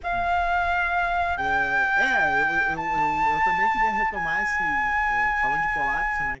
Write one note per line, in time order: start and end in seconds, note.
0.03 1.37 F5
1.37 2.75 G5
2.76 4.13 A5
4.13 6.35 G#5